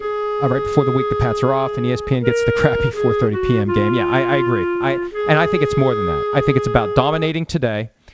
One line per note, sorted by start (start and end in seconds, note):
0.00 2.18 G#4
2.21 2.93 A#4
2.93 3.29 G#4
3.30 3.65 F#4
3.65 5.11 F4
5.11 7.30 G#4